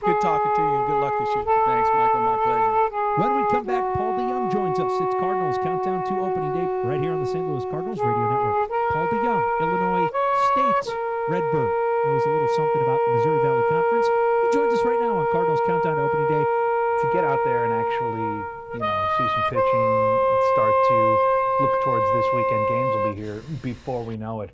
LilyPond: \new Staff \with { instrumentName = "saxophone" } { \time 4/4 \tempo 4 = 83 gis'2 a'2 | gis'4 fis'2.~ | fis'2. gis'4 | ais'2 cis''4 ais'4~ |
ais'1~ | ais'1~ | ais'2 dis''4 c''4~ | c''1 | }